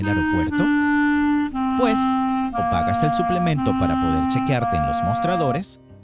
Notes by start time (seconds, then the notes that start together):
0.00 D#4
0.49 D4
1.51 C4
2.51 A#3
3.54 C4
4.58 A#3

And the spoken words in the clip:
el aeropuerto? Pues, o pagas el suplemento para poder chequearte en los mostradores,